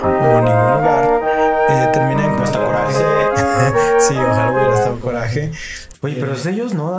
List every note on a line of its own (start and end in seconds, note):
0.00 0.20 C4
0.00 0.82 D#4
0.00 0.41 G4
0.00 0.42 D#5
0.20 0.40 A#3
0.41 0.80 G#3
0.41 0.81 C5
0.41 1.20 F5
0.80 1.21 A#3
0.80 1.20 D4
0.80 2.52 A#4
1.20 2.11 D#3
1.20 2.91 D#4
1.20 2.11 G5
2.11 2.52 G3
2.11 2.51 D#5
2.52 3.31 G#3
2.52 2.92 G#4
2.52 2.93 C5
2.92 3.73 G#4
2.92 3.32 C5
2.92 3.30 D#5
3.30 3.51 C#4
3.30 4.13 C#5
3.30 3.70 F5
3.54 3.72 C4
3.72 4.12 A#3
3.72 4.13 A#4
3.72 4.13 G5
4.13 4.55 C4
4.13 4.55 D#4
4.13 4.33 D#5
4.13 4.71 G#5
4.34 4.51 C#5
4.51 4.95 G#3
4.51 4.95 G#4
4.51 4.91 C5
4.71 4.91 F#5